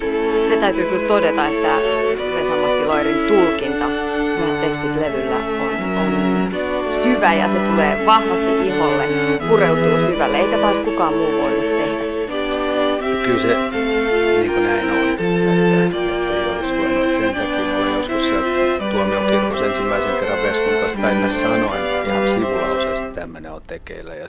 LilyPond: <<
  \new Staff \with { instrumentName = "violin" } { \time 4/4 \tempo 4 = 83 a'4 b'4 cis''4 d''4 | e''4 fis''2 e''4~ | e''4 d''4 e''2 | fis''4 e''4 d''4 cis''4~ |
cis''4 d''4 e''4 f''4 | g''4 a''4 g''2~ | g''4 e''4 d''4 e''4 | fis''4 g''4 f''4 e''4 | }
  \new Staff \with { instrumentName = "violin" } { \time 4/4 e'2 a'4 b'4 | a'1 | ais'4 fis'4 b'4 a'4~ | a'4 gis'4 b'4 a'4~ |
a'4 g'2 a'4 | ais'4 a'4 d''4 c''4 | d''4 c''4 b'4 c''4~ | c''4 b'8 c''8 d''8 b'8 c''4 | }
  \new Staff \with { instrumentName = "viola" } { \time 4/4 cis'4 e'4. fis'4. | e'4 d'2 cis'4~ | cis'4 d'2 cis'4 | d'8 cis'8 b4 e'2~ |
e'4 d'4 c'4. f'8~ | f'8 e'8 f'2 e'4 | d'4 e'8 f'8 g'2 | a'4 d'4 g'2 | }
  \new Staff \with { instrumentName = "cello" } { \time 4/4 a4 gis4 a4 b4 | cis'4 d'4 d4 a4 | fis4 b8 a8 g4 a4 | d4 e4 gis4 a4~ |
a4 b4 c'4 a4 | ais8 c'8 f4 ais4 c'4 | b4 c'4 g4 c'8 b8 | a4 g8 a8 b8 g8 c'4 | }
>>